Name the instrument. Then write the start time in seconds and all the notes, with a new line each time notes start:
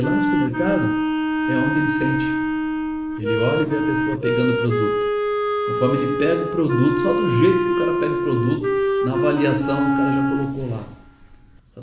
clarinet
0.00 D4
0.50 D#4
3.21 A#4
3.66 D#4
4.21 A#4
4.67 G#4
6.66 F4
8.60 G4
9.11 F4
9.34 D#4
9.58 C#4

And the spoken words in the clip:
lá no supermercado é onde ele sente. Ele olha e vê a pessoa pegando o produto. Conforme ele pega o produto, só do jeito que o cara pega o produto, na avaliação o cara já colocou lá. Essa